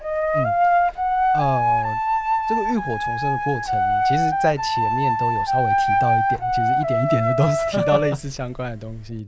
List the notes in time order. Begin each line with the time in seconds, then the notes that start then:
0.00 D#5
0.44 F5
0.95 F#5
1.38 G#5
1.83 A5
2.75 G#5
3.65 F#5
4.30 G5
4.56 A5
5.46 G5
6.39 F#5
6.82 E5
7.71 D5